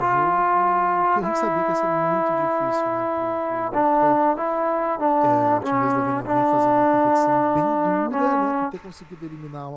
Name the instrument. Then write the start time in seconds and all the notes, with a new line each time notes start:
trombone
0.00 F4
1.22 E4
3.74 D4
4.36 E4
4.99 D4
5.62 C#4
6.24 D4
8.10 C#4